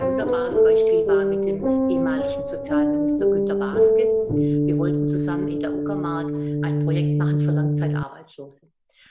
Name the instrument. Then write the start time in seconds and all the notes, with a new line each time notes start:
tuba
0.00 C4
0.25 B3
0.53 A3
1.05 G3
1.62 C4
2.16 C#4
2.68 D4
3.19 G3
3.75 A3
4.29 D3